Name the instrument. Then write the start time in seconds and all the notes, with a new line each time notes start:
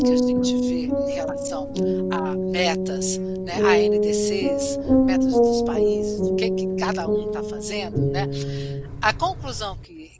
tuba
0.00 B3
0.87 C#4
1.74 F#3
3.55 G#3
4.41 C#4
4.88 C4
5.31 A#3
5.74 G#3
6.18 F#3
7.05 G#3
7.95 C#3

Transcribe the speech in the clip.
que a gente vê em relação a metas, né, a NDCs, metas dos países, do que, que cada um está fazendo, né, a conclusão que,